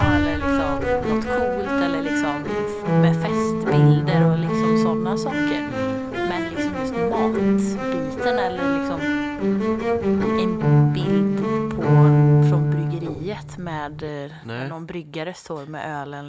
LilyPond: \new Staff \with { instrumentName = "double bass" } { \time 4/4 \tempo 4 = 147 d'4 cis'4 b8 a8 b4 | cis'4 d'4 gis4 e4 | a4 d4 e4 a4~ | a4 d'4 c'4 f'8 e'8 |
d'8 c'8 ais8 a8 g4 c'4 | b4 cis'4 d'4 g8 a8 | ais8 g8 a4 d4 g4 | a4 d2. | }